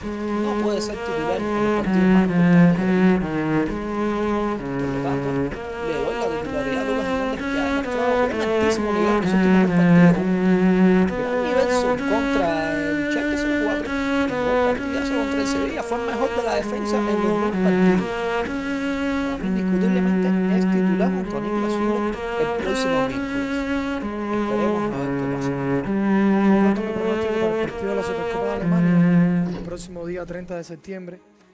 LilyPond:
\new Staff \with { instrumentName = "cello" } { \time 4/4 \tempo 4 = 65 gis4 ais8 gis8 fis8 f8 fis8 dis8 | gis4 cis4 ais4 c'4 | cis'8 b8 a8 gis8 fis8 f8 fis4 | b4 cis'8 d'4. cis'8 b8 |
cis'4 ais4 gis4 fis8 ais8 | cis'4 fis2 gis4 | ais8 c'8 cis'4 gis4 cis4 | g4 a4 ais4 f4 | }